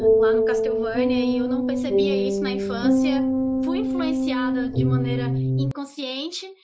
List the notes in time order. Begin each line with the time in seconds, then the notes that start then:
0.00 A3
0.94 B3
1.89 G3
2.81 C4
4.75 C3